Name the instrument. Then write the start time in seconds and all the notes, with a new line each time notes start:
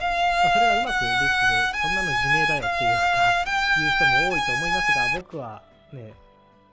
violin
0.00 F5
0.86 F#5
1.73 G#5
2.62 F5
3.45 G5
4.30 G#5